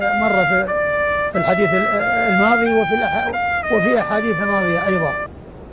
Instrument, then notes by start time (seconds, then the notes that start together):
trumpet
0.00 F5
0.67 D5
1.33 E5
1.99 F5
2.66 G5
3.33 F5
3.62 D#5
3.99 D5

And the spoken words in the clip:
مر في في الحديث الماضي وفي وفي أحاديث ماضية أيضا.